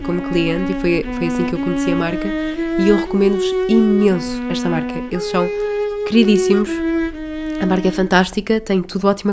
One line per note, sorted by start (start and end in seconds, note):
0.00 1.02 C#4
1.04 1.54 B3
1.54 2.05 C#4
2.05 2.56 D#4
2.56 3.06 E4
3.06 4.07 F#4
4.08 5.10 B3
5.12 6.13 G#4
6.13 6.64 F#4
6.66 7.12 E4
7.12 8.14 D#4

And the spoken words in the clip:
como cliente e foi, foi assim que eu conheci a marca. E eu recomendo-vos imenso esta marca. Eles são queridíssimos, a marca é fantástica, tem tudo ótima